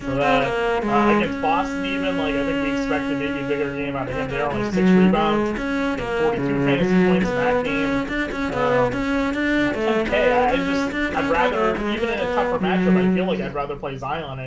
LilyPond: \new Staff \with { instrumentName = "cello" } { \time 4/4 \tempo 4 = 143 cis'8 c'8 ais4 gis4 cis'4~ | cis'1~ | cis'4.~ cis'16 c'8 ais8 gis8 fis8.~ | fis16 gis4 cis'4 ais4 cis8.~ |
cis16 fis4 b4 cis'4 d'8 cis'16~ | cis'16 b4 cis'4 d'4 a8. | b4 cis'4 d'8 cis'8 b8 a8 | gis8 ais8 b4 fis2 | }